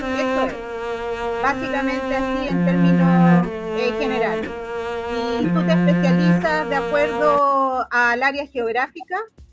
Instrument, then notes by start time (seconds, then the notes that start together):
cello
0.00 C4
0.50 A#3
1.48 C4
2.49 F3
3.44 A3
4.46 A#3
5.43 F3
6.42 A#3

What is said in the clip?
Eso es. Básicamente así en términos eh, generales. Y tú te especializas de acuerdo al área geográfica